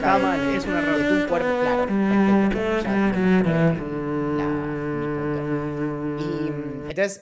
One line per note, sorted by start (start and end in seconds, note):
0.00 0.62 C#4
0.66 1.28 D4
1.28 1.88 B3
1.88 2.50 G3
2.53 2.85 A3
2.85 3.14 G3
3.14 3.44 F#3
3.44 3.76 E3
3.78 6.91 D3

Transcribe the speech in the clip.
Está de, mal, de- es un error. de tu cuerpo. Claro, perfecto. Bueno, ya demostré el- la- mi punto. Y mm, entonces,